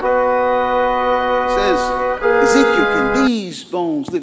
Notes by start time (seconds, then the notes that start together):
0.00 B3 F#4 B4 D#5
2.21 A#3 G#4 F5
2.75 G#3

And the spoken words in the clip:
Says, Ezekiel, can these bones live?